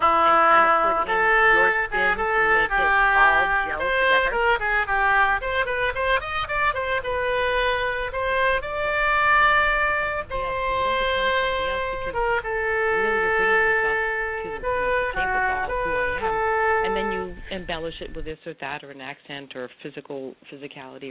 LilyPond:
\new Staff \with { instrumentName = "oboe" } { \time 4/4 \tempo 4 = 111 e'2 a'4. gis'8 | a'4 g'2 c''4 | ais'8 gis'8 g'4 c''8 b'8 c''8 dis''8 | d''8 c''8 b'2 c''4 |
d''2. c''4~ | c''2~ c''8 ais'8 a'4~ | a'2. b'4 | fis'4 b'4 a'2 | }